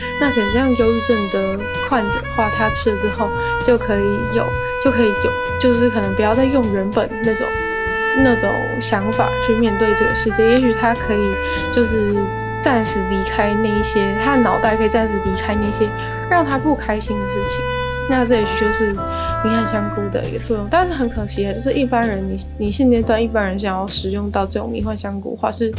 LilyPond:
\new Staff \with { instrumentName = "oboe" } { \time 4/4 \tempo 4 = 95 b'4 cis''4. b'8 ais'8 cis''8~ | cis''8 b'8 ais'4 b'2~ | b'2.~ b'16 a'8.~ | a'2~ a'16 b'4 a'8.~ |
a'16 g'8 a'8 b'2 a'8.~ | a'1~ | a'2. b'4~ | b'4 a'4 e'2 | }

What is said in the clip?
那可能像忧郁症的患者的话，他吃了之后就可以有，就可以有，就是可能不要再用原本那种那种想法去面对这个世界。也许他可以就是。暂时离开那一些，他的脑袋可以暂时离开那些让他不开心的事情，那这也许就是迷幻香菇的一个作用，但是很可惜啊，就是一般人你你现阶段一般人想要使用到这种迷幻香菇的话是。